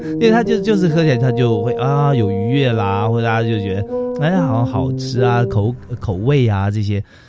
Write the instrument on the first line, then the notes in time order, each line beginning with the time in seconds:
tuba
0.00 D#3
0.22 F3
0.44 G3
0.65 D#3
0.88 A#3
3.88 B3
4.33 C4
4.71 C3
5.16 G3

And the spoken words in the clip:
因为他就就是喝起来他就会啊有愉悦啦，或者大家就觉得哎好像好吃啊，口口味啊这些。